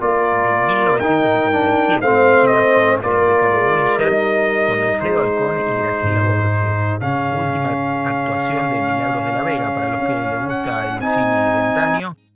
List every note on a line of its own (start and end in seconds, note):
0.00 1.00 A#3
0.00 1.00 F4
0.00 2.01 A#4
0.00 0.99 D5
0.99 2.00 D#4
0.99 1.51 D#4
0.99 1.99 G5
1.51 2.01 D4
2.01 3.01 A3
2.01 3.02 C4
2.01 3.01 C5
2.01 2.46 F5
2.46 2.96 D#5
3.02 3.52 A#3
3.02 4.01 F4
3.02 4.99 A#4
3.02 3.99 D5
3.53 4.00 G#3
3.99 5.00 G3
3.99 7.01 D#4
3.99 4.99 D#5
4.99 6.01 G#3
4.99 11.99 G#4
4.99 7.00 C5
6.01 7.01 G#2
7.00 9.99 C#3
7.00 11.01 C#4
7.00 10.49 F5
9.99 10.99 C#4
10.49 10.99 F#5
10.99 11.99 C4
10.99 12.00 D#4
10.99 12.00 G#5